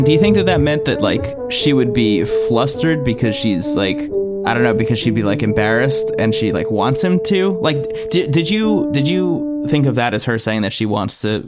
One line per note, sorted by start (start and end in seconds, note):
0.00 0.90 A3
0.91 1.14 D4
1.15 1.37 C#4
1.37 1.60 B3
1.60 1.82 A3
1.82 2.27 G#3
2.27 2.73 A3
2.73 3.19 B3
3.21 3.62 C#4
3.62 4.07 D4
4.10 4.54 G3
4.54 5.00 A3
5.01 5.22 E3
5.22 5.45 D3
5.46 8.62 A3
8.62 9.97 D4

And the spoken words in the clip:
like- Do you think that that meant that like she would be flustered because she's like I don't know because she'd be like embarrassed and she like wants him to like did, did you did you think of that as her saying that she wants to